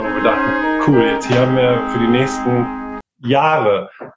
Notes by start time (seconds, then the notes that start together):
0.00 C4 D#4 G#4 C5
0.29 C#4
0.60 D#4 A#4
0.91 D#3 C#4 G4
1.19 G#3 C4 D#4 G#4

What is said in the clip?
wo wir dachten, cool, jetzt hier haben wir für die nächsten Jahre